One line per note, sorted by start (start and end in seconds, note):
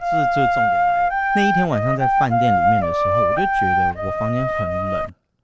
0.00 1.10 F5
1.10 1.66 G5
1.69 1.97 D#5
1.99 2.27 G5
2.30 2.81 F5
2.81 3.36 D5
3.36 3.92 G5
3.94 5.08 D#5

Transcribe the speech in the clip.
这这重点来了。那一天晚上在饭店里面的时候，我就觉得我房间很冷，